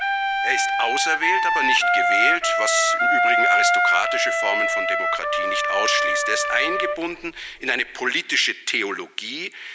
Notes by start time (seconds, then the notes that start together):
0.00 G5
1.20 A5
1.80 F5
2.41 E5
2.98 F5
4.02 E5
5.22 D5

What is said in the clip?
Er ist auserwählt, aber nicht gewählt, was im Übrigen aristokratische Formen von Demokratie nicht ausschließt. Er ist eingebunden in eine politische Theologie,